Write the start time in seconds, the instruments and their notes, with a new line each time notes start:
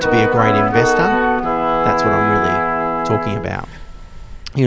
0.00 bassoon D#3, clarinet B3, oboe F#4, flute B4
0.35 bassoon C#3, oboe E4
0.71 bassoon D#3, oboe F#4, flute A4
1.07 bassoon B2
1.42 bassoon E3, oboe E4, flute G#4